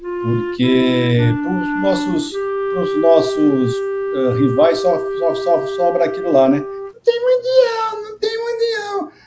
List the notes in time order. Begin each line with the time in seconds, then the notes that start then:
0.00 F4
0.59 E4
1.14 D4
2.30 G4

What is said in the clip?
porque para os nossos, para os nossos uh, rivais, só, só, só, sobra aquilo lá, né? Não tem mundial, não tem mundial.